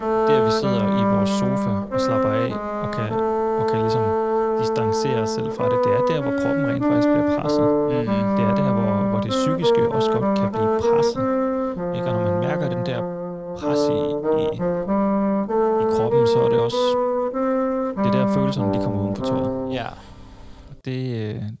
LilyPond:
\new Staff \with { instrumentName = "bassoon" } { \time 4/4 \tempo 4 = 97 a4 g2 c'4 | gis4 a2.~ | a4 b4 cis'4 d'4 | d4 g2 c'8 ais8 |
a8 g8 a8 ais8 c'4 f4~ | f2 d4 dis8 f8 | g4 a4 ais4 b4 | c'4 g4 g,4 c4 | }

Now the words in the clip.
der, vi sidder i vores sofa og slapper af og kan, og kan ligesom distancere os selv fra det. Det er der, hvor kroppen rent faktisk bliver presset. mm, Det er der, hvor, hvor det psykiske også godt kan blive presset. Ikke? Og når man mærker den der pres i, i, i kroppen, så er det også... Det er der, følelserne de kommer uden på tøjet. ja. Og det, øh,